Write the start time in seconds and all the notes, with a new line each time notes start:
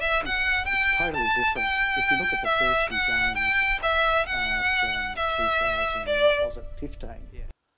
0.00 E5
0.25 F#5
0.65 G5
1.14 A5
1.55 G5
2.44 E5
2.90 F#5
3.34 G5
3.82 E5
4.25 F#5
5.16 E5
6.06 D5